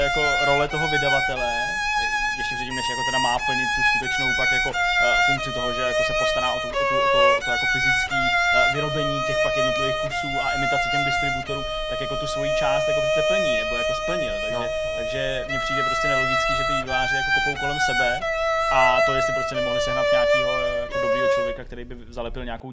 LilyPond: \new Staff \with { instrumentName = "violin" } { \time 4/4 \tempo 4 = 89 f''4 fis''4 gis''2 | ais''4 gis''4 fis''4 f''4 | dis''2 cis''4 fis''4 | f''4 dis''2 f''4~ |
f''4 dis''2.~ | dis''2. e''4~ | e''4 g''4 fis''4 e''4~ | e''4 d''2 cis''4 | }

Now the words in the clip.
jako role toho vydavatele, ještě předtím, než jako teda má plnit tu skutečnou pak jako uh, funkci toho, že jako se postará o, tu, o, tu, o, to, o to jako fyzický uh, vyrobení těch pak jednotlivých kusů a imitaci těm distributorům, tak jako tu svoji část jako přece plní, nebo jako splnil. Takže, no, no. takže mně přijde prostě nelogický, že ty výváři jako kopou kolem sebe a to, jestli prostě nemohli sehnat nějakého jako dobrýho člověka, který by zalepil nějakou